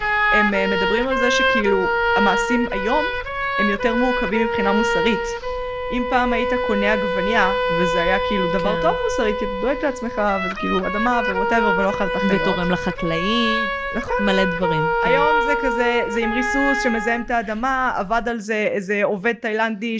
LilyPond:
\new Staff \with { instrumentName = "oboe" } { \time 4/4 \tempo 4 = 111 gis'4 ais'4 c''4 ais'4~ | ais'4 b'4 cis''4 b'4 | ais'2 b'2~ | b'1~ |
b'2. e''8 dis''8 | cis''8 b'8 ais'4 b'2 | cis''2 b'4 ais'4~ | ais'2 gis'2 | }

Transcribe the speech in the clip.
הם אה, מדברים על זה שכאילו המעשים היום הם יותר מורכבים מבחינה מוסרית. אם פעם היית קונה עגבניה, וזה היה כאילו דבר כן. טוב מוסרית, כי אתה דואג לעצמך, וזה כאילו אדמה ו whatever, ולא אכלת חיות. ותורם לחקלאי, נכון. מלא דברים. כן. היום זה כזה, זה עם ריסוס שמזהם את האדמה, עבד על זה איזה עובד תאילנדי